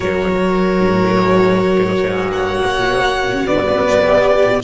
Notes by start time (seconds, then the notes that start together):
0.00 F#3 F#4 A#4 C#5
2.27 A#3 F#5
2.34 C#5
3.46 B3 B4 D5
4.04 G4